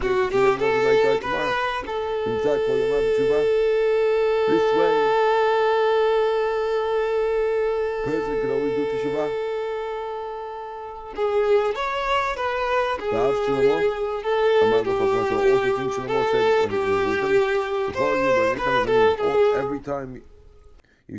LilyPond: \new Staff \with { instrumentName = "violin" } { \time 4/4 \tempo 4 = 97 fis'8 g'8 a'4 b'4 a'4~ | a'1~ | a'1~ | a'1~ |
a'2 gis'4 cis''4 | b'4 gis'2 a'4 | g'2 a'4 g'4~ | g'4 c''4 b'8 a'8 gis'4 | }